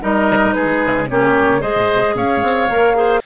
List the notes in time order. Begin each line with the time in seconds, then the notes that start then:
0.00 G3 D#4 A#4 D#5
0.52 G#3 G#4 B4
1.08 A#3 C#4 G4 C#5
1.60 G#3 G#4 C5 D#5
2.14 C#4 C#5 F5
2.42 C4
2.69 A#3 A#4
2.94 G#4 C5